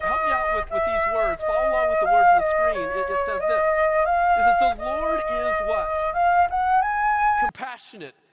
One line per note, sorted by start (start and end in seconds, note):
0.00 0.66 D#5
0.70 1.38 E5
1.38 2.05 D#5
2.05 2.39 F5
2.39 2.73 D#5
2.73 3.40 C#5
3.40 4.05 D#5
4.05 4.74 F5
4.78 6.13 D#5
6.13 6.47 F5
6.50 6.82 F#5
6.82 7.49 G#5